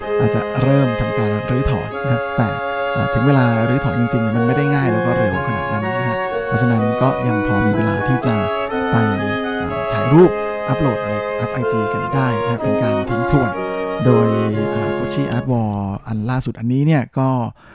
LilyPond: <<
  \new Staff \with { instrumentName = "clarinet" } { \time 4/4 \tempo 4 = 124 dis''1 | f''1~ | f''4 fis''4 gis''2 | ais''4 fis''4 dis''4 fis''4 |
gis''4 e''4 fis''4 gis''8 fis''8 | e''4 dis''2. | f''4 cis''4 dis''4 f''4 | dis''2 cis''2 | }
  \new Staff \with { instrumentName = "violin" } { \time 4/4 c''1 | cis''1~ | cis''2 c''4 cis''4~ | cis''2 b'2~ |
b'4 cis''4 dis''2 | cis''4 c''2.~ | c''4 ais'4 gis'8 fis'8 f'4 | ais'4 gis'8 fis'8 f'2 | }
  \new Staff \with { instrumentName = "trombone" } { \time 4/4 gis'1~ | gis'1~ | gis'4 fis'2 f'4 | fis'1 |
e'8 fis'8 gis'4 a'4 gis'4~ | gis'1 | f'2 dis'4 cis'4~ | cis'4 c'4 gis2 | }
  \new Staff \with { instrumentName = "tuba" } { \time 4/4 gis1 | cis'1~ | cis'4 ais4 f4 cis4 | fis4 ais4 b8 cis'8 dis'4 |
e'8 dis'16 e'16 cis'4 c'2 | cis'4 gis2. | a4 ais4 c'4 cis'4 | fis4 gis4 cis2 | }
>>